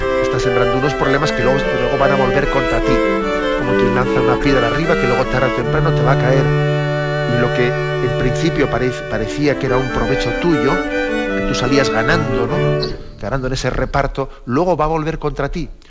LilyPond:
<<
  \new Staff \with { instrumentName = "violin" } { \time 4/4 \tempo 4 = 149 c''4 d''4 e''2 | d''2 e''4 c''4 | d''8 c''8 b'4 a'4 d''4 | e''4 cis''4 d''2~ |
d''1~ | d''1 | g''2 fis''4 g''8 fis''8 | e''2. d''4 | }
  \new Staff \with { instrumentName = "clarinet" } { \time 4/4 g'2 c''8 d''8 c''4~ | c''2 b'4 a'4~ | a'4 g'8. fis'16 e'4 a'4 | ais'4 a'2.~ |
a'1~ | a'1 | g'8 a'8 b'4 a'4 b'4~ | b'4 a'4. g'8 fis'4 | }
  \new Staff \with { instrumentName = "cello" } { \time 4/4 e'4 g'2 a'4~ | a'4 g'4 e'2 | d'2 cis'4 d'4 | g'4 e'4 fis'2~ |
fis'1~ | fis'2.~ fis'8 e'8 | d'1~ | d'2 cis'4 a4 | }
  \new Staff \with { instrumentName = "double bass" } { \time 4/4 c'4 b4 c'8 b8 a8 g8 | fis4 g4 gis4 a8 g8 | fis4 g2 fis4 | g4 a4 d2~ |
d1~ | d2. d'8 c'8 | b8 a8 b8 c'8 d'8 cis'8 b8 a8 | g4 a4 a,4 d4 | }
>>